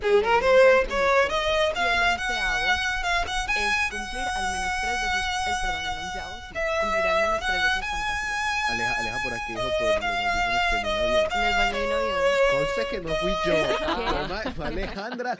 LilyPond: \new Staff \with { instrumentName = "violin" } { \time 4/4 \tempo 4 = 138 gis'8 ais'8 c''4 cis''4 dis''4 | f''4 fis''2 f''8 fis''8 | gis''4 fis''2.~ | fis''2. e''4~ |
e''4 fis''4 gis''2~ | gis''2 dis''4 f''4~ | f''4 dis''4 f''4 cis''4~ | cis''2 dis''2 | }